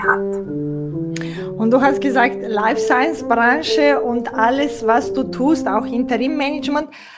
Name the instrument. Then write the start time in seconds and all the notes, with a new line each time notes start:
tuba
0.01 G3
0.46 D3
0.92 E3
1.35 F#3
1.84 G3
2.72 A3
3.19 C4
3.40 A#3
3.65 A3
4.09 A#3
4.31 C4
4.56 A#3
4.77 A3
5.01 G3
5.22 F3
5.45 C4